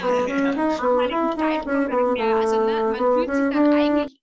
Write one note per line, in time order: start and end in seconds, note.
0.00 0.27 B3
0.27 0.54 C#4
0.56 0.80 D#4
0.80 1.07 B3
1.10 1.36 E4
1.36 1.63 D#4
1.65 1.89 C#4
1.89 2.16 B3
2.17 2.96 A3
2.96 3.23 B3
3.26 3.52 C#4
3.52 4.06 D4